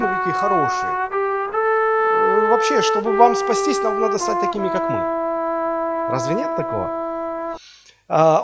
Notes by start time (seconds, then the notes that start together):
0.00 F#4
1.11 G4
1.52 A4
3.05 G4
4.19 F4
4.56 E4